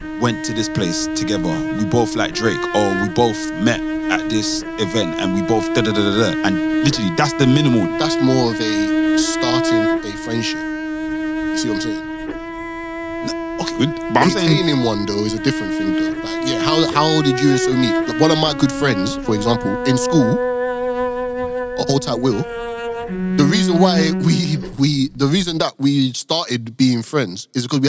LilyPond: \new Staff \with { instrumentName = "cello" } { \time 4/4 \tempo 4 = 78 dis'2. f'4 | dis'2 e'2 | dis'4 e'2 dis'4 | e'4 dis'2. |
e'1 | dis'4 e'4 fis'4 e'8 dis'8 | cis'4 b2.~ | b4 ais4 fis2 | }